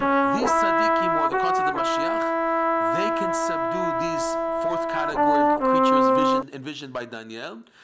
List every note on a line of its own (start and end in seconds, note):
0.00 0.42 C#4
0.46 1.32 E4
1.32 1.75 F#4
1.75 5.15 E4
5.16 5.59 D4
5.59 6.43 C4